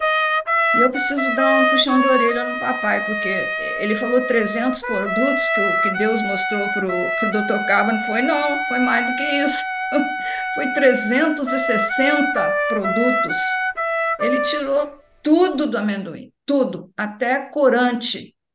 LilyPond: \new Staff \with { instrumentName = "trumpet" } { \time 4/4 \tempo 4 = 131 dis''4 e''4 fis''8 e''8 dis''4 | cis''4 dis''2.~ | dis''2~ dis''8 b'8 e''4~ | e''4 fis''2 e''4 |
fis''1~ | fis''1~ | fis''4 e''4 fis''4 d''4 | e''4 fis''4 e''4 d''4 | }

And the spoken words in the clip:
e eu preciso dar um puxão de orelha no papai, porque ele falou 300 produtos que, o, que Deus mostrou para o. Cava, não foi não, foi mais do que isso. Foi 360 produtos. Ele tirou tudo do amendoim, tudo, até corante,